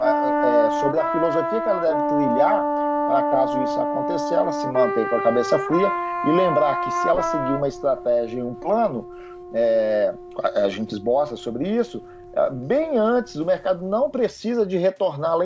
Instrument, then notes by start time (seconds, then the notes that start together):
trombone
0.00 D4
0.96 E4
1.88 D4
4.74 G4
5.71 F4
7.16 E4
7.62 F4